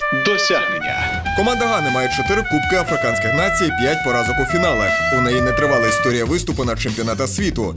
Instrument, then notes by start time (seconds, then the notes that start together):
trumpet
0.00 D5
0.80 F#5
1.24 G5
2.44 F#5
2.86 E5
3.68 F#5
4.48 E5
5.31 D5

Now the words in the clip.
Досягнення. Команда Гани має 4 кубки африканських націй, 5 поразок у фіналах. У неї не тривала історія виступу на чемпіонатах світу.